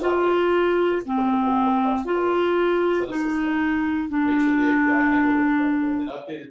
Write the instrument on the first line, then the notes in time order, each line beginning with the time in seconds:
clarinet
0.00 F4
1.05 C4
2.05 F4
3.07 D#4
4.09 D4